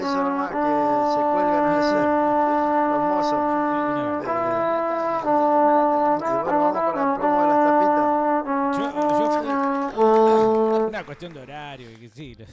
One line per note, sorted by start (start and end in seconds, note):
0.00 0.50 C#4
0.52 4.24 D4
4.26 5.23 E4
5.23 6.20 D4
6.20 6.45 E4
6.49 6.73 D4
6.73 6.94 E4
6.94 7.19 C#4
7.21 8.44 D4
8.44 8.93 C#4
8.93 9.43 D4
9.43 9.92 C#4
9.93 10.92 A3